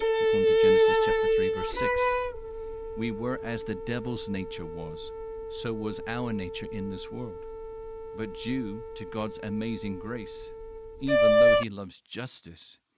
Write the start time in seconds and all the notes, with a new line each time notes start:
0.00 A4
1.75 B4
2.32 A4
11.08 D5